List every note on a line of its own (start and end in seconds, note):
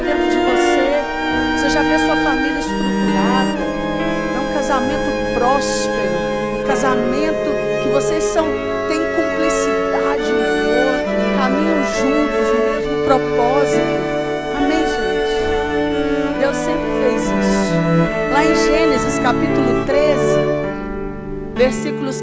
0.00 0.45 D#4
0.00 0.88 F4
0.00 3.55 A#4
0.00 0.91 F5
0.47 0.91 D4
0.91 2.66 D#4
0.91 6.64 D#4
0.91 2.67 G5
2.66 3.54 G3
2.66 3.55 A#5
3.54 8.39 G#3
3.54 8.38 C5
3.54 6.64 G#5
6.64 9.28 G#4
6.64 8.41 D#5
8.38 10.16 C#4
8.38 10.15 C#5
8.38 10.15 E5
9.30 11.04 A4
10.15 11.04 D4
10.15 11.93 D5
10.15 11.04 F#5
11.04 11.92 G3
11.04 11.93 B4
11.04 12.82 E5
11.93 12.79 A3
11.93 14.58 A4
11.93 12.82 C#5
12.79 14.56 D3
12.79 14.57 D5
12.79 17.24 F#5
14.57 15.91 D4
14.57 19.01 D4
14.57 16.32 A4
15.91 16.35 C#4
16.32 16.77 B3
16.32 18.09 B4
16.77 17.22 A3
17.24 17.68 G3
17.24 19.88 E5
17.68 18.11 E3
18.11 18.97 A3
18.11 19.44 A4
18.97 19.85 A2
18.97 19.87 C#4
19.47 19.87 G4
19.87 20.79 D3
19.87 20.75 A3
19.87 20.76 F#4
19.87 20.77 D5